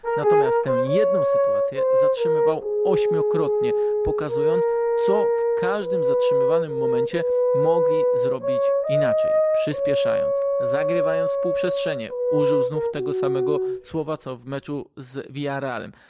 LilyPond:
\new Staff \with { instrumentName = "horn" } { \time 4/4 \tempo 4 = 139 ais'8 gis'8 ais'8 c''8 cis''2 | c''4 ais'4 gis'2~ | gis'2 ais'2~ | ais'4. b'2 ais'8~ |
ais'8 b'2. cis''8~ | cis''8 dis''2 cis''4.~ | cis''1 | b'4. ais'8 fis'2 | }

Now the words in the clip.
Natomiast tę jedną sytuację zatrzymywał ośmiokrotnie, pokazując, co w każdym zatrzymywanym momencie mogli zrobić inaczej, przyspieszając, zagrywając współprzestrzenie. Użył znów tego samego słowa, co w meczu z Villarrealem,